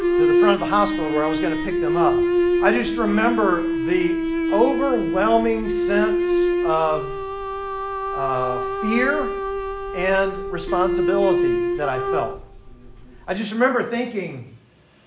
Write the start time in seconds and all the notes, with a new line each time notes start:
0.00 F4
0.58 D#4
1.69 F4
2.84 E4
5.63 F4
6.76 G4
10.67 F4
11.80 G4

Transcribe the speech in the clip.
to the front of the hospital where I was going to pick them up, I just remember the overwhelming sense of uh, fear and responsibility that I felt. I just remember thinking,